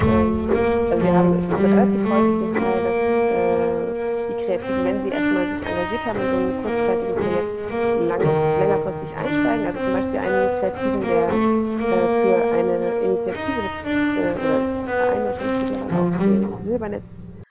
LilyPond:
\new Staff \with { instrumentName = "double bass" } { \time 4/4 \tempo 4 = 117 a4 ais4 f4 g4 | a4 ais2.~ | ais4 c'4 d'4 dis'4 | c'4 ais4 gis4 ais4 |
dis2 d'4 c'4 | b4 c'8 ais8 a4 ais4~ | ais2 dis'4 d'4 | c'4 b4 c'4 f8 g8 | }